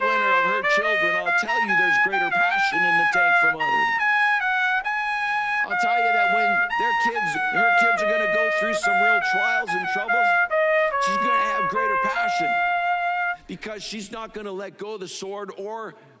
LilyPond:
\new Staff \with { instrumentName = "trumpet" } { \time 4/4 \tempo 4 = 143 c''4. d''8 dis''4 f''8 ais''8 | gis''4 g''8 f''8 g''8 gis''4 f''8~ | f''8 ais''4 gis''4 fis''4 gis''8~ | gis''4. f''2~ f''8 |
ais''4 gis''8 fis''8 f''4 dis''4~ | dis''4 f''4 fis''4 gis''8 fis''8 | f''4 dis''4 cis''2 | c''4 f''2. | }